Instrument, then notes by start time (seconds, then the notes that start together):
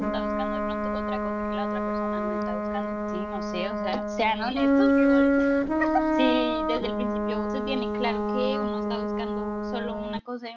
bassoon
0.00 G#3
4.52 C#4
5.68 D#4
6.80 G#3